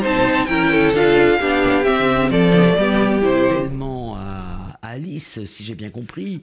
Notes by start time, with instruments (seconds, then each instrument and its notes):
0.00 cello C4, viola D#4, violin C5 A5
0.45 cello C#4, viola E4, violin A#4 G5
0.71 violin A4
0.93 cello D4, viola F4, violin F5
1.39 cello B3, viola D4, violin G4
1.83 viola C4, cello C4, violin E5
2.30 cello F3, violin A4 D5
2.55 viola B3
2.67 viola A3
2.77 cello G3, viola B3, violin G4
3.21 cello C3, viola E4, violin C5